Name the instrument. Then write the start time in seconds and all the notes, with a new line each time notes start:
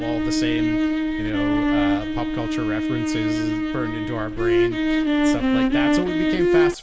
viola
0.00 D#4
1.33 D4
1.99 D#4
4.38 F4
4.71 D#4
5.05 D4
5.39 C4
5.71 D4
6.07 D#4
6.38 F4